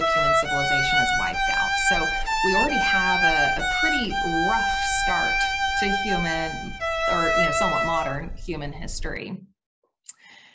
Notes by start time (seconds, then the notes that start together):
0.00 E5
0.44 F#5
1.33 G5
2.25 A5
2.68 G5
3.58 F#5
4.10 G5
6.80 E5